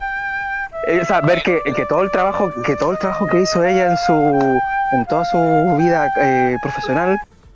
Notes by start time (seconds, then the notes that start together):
0.00 G5
0.71 E5
1.46 D5
2.88 D#5
3.62 F5
4.32 G5
5.06 F5
5.77 G5
6.51 G#5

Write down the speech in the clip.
Eh, o sea, ver que, que todo el trabajo, que todo el trabajo que hizo ella en su, en toda su vida eh, profesional,